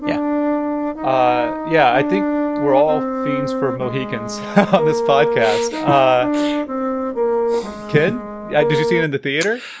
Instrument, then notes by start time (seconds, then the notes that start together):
bassoon
0.00 D4
0.95 D#4
1.90 D4
2.86 C4
3.78 G#3
4.76 A#3
5.71 D#4
6.19 D4
6.67 C4
7.14 A#3
7.62 G#3
8.57 A#3